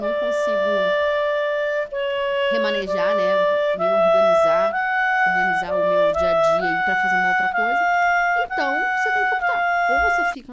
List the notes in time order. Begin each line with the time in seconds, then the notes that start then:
0.00 D5
1.91 C#5
2.86 D5
3.78 E5
4.71 F#5
5.67 D5
6.13 E5
6.60 F#5
7.52 F5
8.49 F#5
9.40 F5